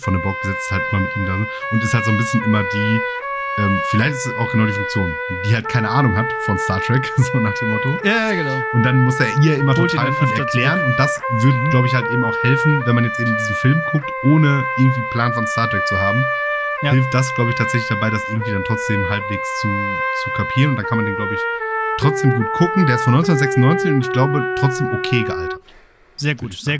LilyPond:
\new Staff \with { instrumentName = "trumpet" } { \time 4/4 \tempo 4 = 75 c''2 cis''4 b'4 | cis''4 b'2 a'4~ | a'4 b'4 a'2 | ais'8 c''8 d''4 c''4 ais'4 |
d''4. c''4. d''4~ | d''4 c''2 b'4 | c''2 ais'4 a'8 g'8 | a'4 g'4 fis'2 | }